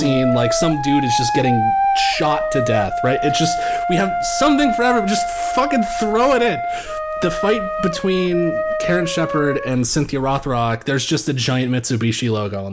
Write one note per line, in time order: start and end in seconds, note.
0.00 0.70 E5
0.70 1.43 G#5
1.43 2.14 G5
2.14 2.86 D#5
2.88 6.84 F5
6.84 7.92 D#5
7.92 8.28 C#5
8.29 9.02 D#5
9.02 9.74 C#5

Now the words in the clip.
scene like some dude is just getting shot to death. Right? It's just we have something for everyone. Just fucking throw it in. The fight between Karen Sheperd and Cynthia Rothrock, there's just a giant Mitsubishi logo on